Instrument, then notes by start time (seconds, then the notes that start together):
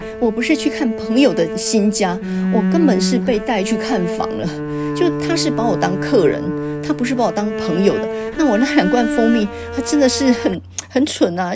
cello
0.00 A3
2.21 F#3
3.35 A3
4.44 D3
7.21 A3
8.35 D4
9.42 A#3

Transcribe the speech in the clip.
我不是去看朋友的新家，我根本是被带去看房了。就他是把我当客人，他不是把我当朋友的。那我那两罐蜂蜜，他真的是很很蠢啊！